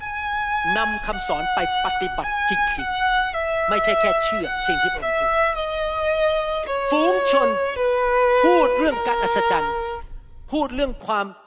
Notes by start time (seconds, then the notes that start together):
0.00 G#5
1.12 F#5
2.22 G#5
2.78 F#5
3.33 E5
4.43 F#5
5.02 E5
5.55 D#5
6.66 C#5
7.75 B4
8.90 A#4